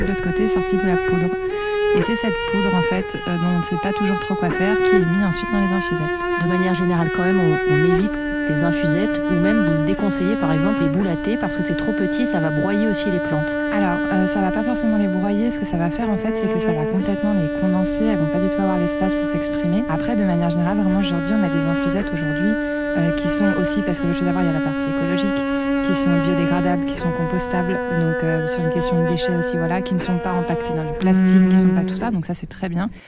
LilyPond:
\new Staff \with { instrumentName = "cello" } { \time 4/4 \tempo 4 = 60 fis'4. gis'8 ais'4 gis'4~ | gis'8 fis'8 f'2 fis'4 | d'2 cis'4 d'4~ | d'1 |
a4 d'2.~ | d'4 cis'4 d'2 | cis'2. b4~ | b2 ais4 fis4 | }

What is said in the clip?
de l'autre côté est sortie de la poudre. Et c'est cette poudre, en fait, euh, dont on ne sait pas toujours trop quoi faire, qui est mise ensuite dans les infusettes. De manière générale, quand même, on, évite les infusettes, ou même vous déconseillez, par exemple, les boules à thé, parce que c'est trop petit, ça va broyer aussi les plantes. Alors, euh, ça va pas forcément les broyer, ce que ça va faire, en fait, c'est que ça va complètement les condenser, elles vont pas du tout avoir l'espace pour s'exprimer. Après, de manière générale, vraiment, je leur dis, on a des infusettes aujourd'hui euh, qui sont aussi, parce que le chose à voir, il y a la partie écologique, qui sont biodégradables, qui sont compostables, donc sur une question de déchets aussi, voilà, qui ne sont pas empaquetés dans du plastique, qui sont pas tout ça. Donc ça, c'est très bien.